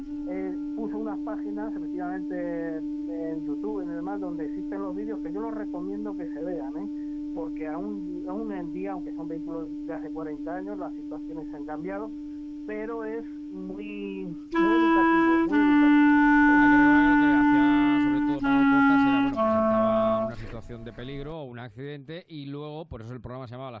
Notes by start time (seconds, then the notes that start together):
0.00 D4
14.52 E4
15.48 D4
18.39 C#4
19.34 A3